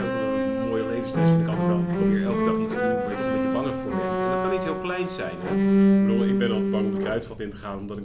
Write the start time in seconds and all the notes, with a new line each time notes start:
0.00 C4
1.15 E3
1.54 F3
1.93 G3
2.32 A3
2.73 B3
3.13 C4
3.90 F#3
5.48 G3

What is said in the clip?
ook een mooie levensles, vind ik altijd wel. Probeer elke dag iets te doen waar je toch een beetje bang voor bent. En dat kan iets heel kleins zijn. Hè? Ik bedoel, ik ben altijd bang om de kruidvat in te gaan omdat ik